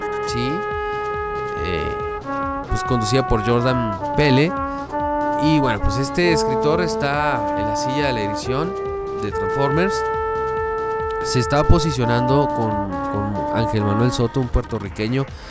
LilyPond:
\new Staff \with { instrumentName = "trombone" } { \time 4/4 \tempo 4 = 135 gis'1~ | gis'4 cis'4 fis'2 | e'4 d'4 cis'4 d'4~ | d'4 cis'4 a2 |
d'2. g'4~ | g'4 a'2.~ | a'2. d'4~ | d'4 cis'4 d'4 cis'4 | }